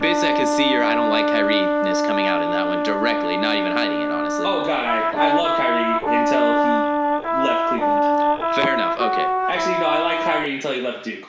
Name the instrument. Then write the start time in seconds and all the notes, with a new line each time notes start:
trombone
0.00 D4
4.84 E4
5.14 D4
5.43 E4
6.05 D4
7.23 E4
7.79 D4
8.40 E4
8.99 F#4
9.55 E4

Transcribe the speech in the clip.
Basically, I can see your I don't like Kyrie-ness coming out in that one directly, not even hiding it, honestly. Oh God, I I love Kyrie until he left Cleveland. Fair enough. Okay. Actually, no, I like Kyrie until he left Duke.